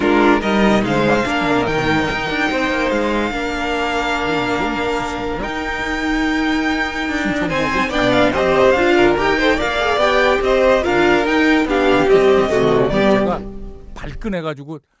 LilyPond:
<<
  \new Staff \with { instrumentName = "violin" } { \time 4/4 \tempo 4 = 144 ais'4 dis''4 f''2 | g''2. f''4~ | f''1~ | f''4 g''2.~ |
g''2 gis''4 g''8 f''8 | dis''4 f''4 g''4 f''4 | g''4 dis''4 f''4 g''4 | f''4 dis''2 d''4 | }
  \new Staff \with { instrumentName = "violin" } { \time 4/4 f'4 ais'4 c''4 ais'4~ | ais'2 c''2 | ais'1~ | ais'1~ |
ais'2 c''4 d''4 | c''4. ais'4 c''8 d''4~ | d''4 c''4 ais'2 | g'2 fis'4 g'4 | }
  \new Staff \with { instrumentName = "viola" } { \time 4/4 d'4 dis'2 d'4 | dis'1 | d'1~ | d'4 dis'2.~ |
dis'2. d'4 | g'4 f'4 g'8 a'8 ais'8 gis'8 | g'2 f'4 dis'4 | d'4 g4 a4 b4 | }
  \new Staff \with { instrumentName = "cello" } { \time 4/4 gis4 g4 gis4 ais4 | dis4 dis'8 d'8 c'8 ais8 gis4 | ais1~ | ais4 dis'2.~ |
dis'4 d'4 c'4 b4 | c'4 d'4 dis'4 ais4 | b4 c'4 d'4 dis'4 | b4 c'4 c4 g4 | }
>>